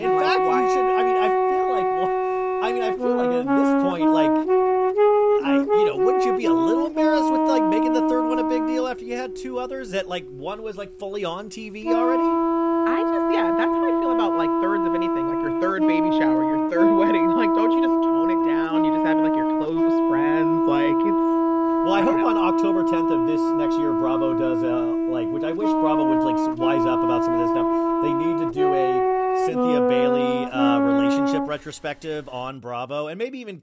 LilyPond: \new Staff \with { instrumentName = "saxophone" } { \time 4/4 \tempo 4 = 61 fis'2. b8 cis'8 | dis'8 fis'8 gis'8 cis'16 gis'16 fis'8 e'8 dis'4~ | dis'4 fis'2. | e'1 |
dis'4 e'2 dis'4 | e'1~ | e'2 dis'4 e'4~ | e'4 fis'4 b4 cis'4 | }